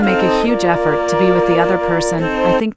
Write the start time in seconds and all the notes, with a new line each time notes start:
0.00 C4 D#4 A4 F5
0.25 D#5
0.45 A#3 F4 A#4 D5
2.18 C4 D#4 A4 C5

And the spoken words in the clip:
make a huge effort to be with the other person, I think